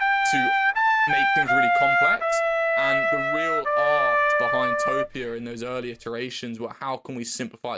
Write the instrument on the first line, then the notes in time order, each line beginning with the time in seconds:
trumpet
0.00 G5
0.75 A5
1.08 G5
1.47 F5
2.20 E5
3.64 D5